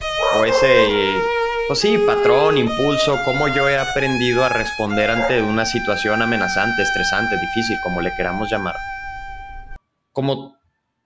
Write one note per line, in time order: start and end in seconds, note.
0.01 0.45 D#5
0.46 0.88 C5
0.88 1.77 A#4
1.80 2.66 G#4
2.66 3.11 D#5
3.12 3.77 F5
3.77 3.98 F#5
3.98 4.87 G#5
4.89 5.33 F5
5.33 9.76 G5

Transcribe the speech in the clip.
o ese, pues sí, patrón, impulso, cómo yo he aprendido a responder ante una situación amenazante, estresante, difícil, como le queramos llamar. Como